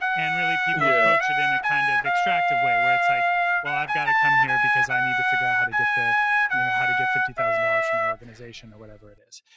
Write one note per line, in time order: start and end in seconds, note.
0.00 0.80 F#5
0.80 1.20 E5
1.20 1.61 F#5
1.63 2.03 G#5
2.04 3.65 F5
3.65 3.85 F#5
3.87 4.06 G#5
4.06 4.46 A5
4.47 4.88 G#5
4.88 5.70 F#5
5.71 6.49 G#5
6.49 7.31 F#5
7.37 8.18 E5